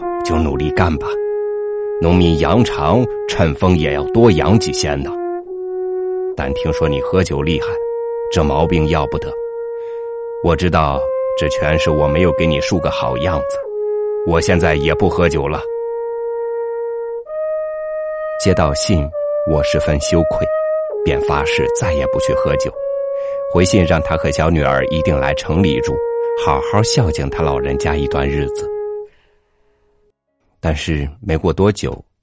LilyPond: \new Staff \with { instrumentName = "horn" } { \time 4/4 \tempo 4 = 66 f'8 fis'8 gis'2. | fis'4. f'8 fis'4 b'4 | ais'1 | c''2 cis''4 gis'4~ |
gis'4 ais'2 dis''4~ | dis''4 d''4 dis''4 gis'8 ais'8 | c''4 cis''2 c''4 | ais'2 gis'2 | }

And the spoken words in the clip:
就努力干吧。农民扬长趁风也要多扬几先呢。但听说你喝酒厉害，这毛病要不得。我知道这全是我没有给你树个好样子。我现在也不喝酒了。接到信，我十分羞愧，便发誓再也不去喝酒。回信让他和小女儿一定来城里住。好好孝敬他老人家一段日子，但是没过多久，